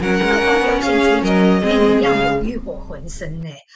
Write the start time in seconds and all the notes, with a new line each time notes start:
0.00 F#3 C#4 A#4 F#5
0.22 G#3
0.42 A#3
0.60 B3
0.81 C#4 G#4 F5
1.22 F#3 A#4 D#5
1.60 G#3 C4 G#4
2.02 C#3 G#3 F5